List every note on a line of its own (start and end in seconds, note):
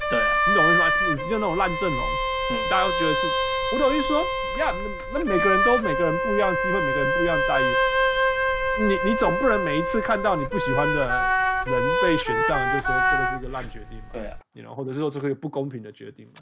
0.00 1.17 D5
1.17 5.25 C5
5.26 5.82 D5
5.82 10.48 C5
10.51 11.07 B4
11.07 11.65 F#4
11.66 12.24 B4
12.25 12.52 A4
12.52 12.81 G4
12.83 13.41 F#4